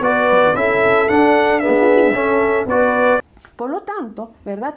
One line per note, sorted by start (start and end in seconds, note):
0.00 0.53 B3
0.00 0.55 F#4
0.00 0.57 B4
0.00 0.55 D5
0.55 1.08 C#4
0.55 1.08 E4
0.55 1.62 A4
0.55 1.08 E5
1.08 1.61 D4
1.08 2.12 D4
1.08 1.59 F#5
1.59 2.13 B3
1.59 2.14 G#4
1.59 2.65 E5
2.12 2.65 C#4
2.12 2.66 C#4
2.12 2.67 A4
2.66 3.19 B3
2.66 3.20 F#4
2.66 3.20 B4
2.66 3.20 D5